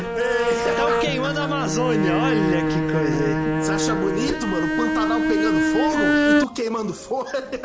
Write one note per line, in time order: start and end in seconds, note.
0.00 1.06 A#3
1.06 4.28 D#3
4.31 5.92 D#4
5.93 6.44 D4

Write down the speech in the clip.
Ei, Estão queimando a Amazônia. Olha que coisa aí. Você acha bonito, mano? O Pantanal pegando fogo e tu queimando folha,